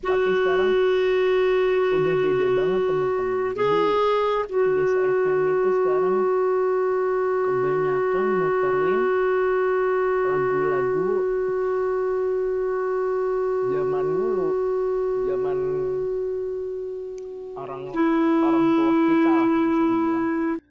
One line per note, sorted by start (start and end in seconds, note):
0.02 3.55 F#4
3.55 4.45 G#4
4.48 17.91 F#4
17.93 20.59 E4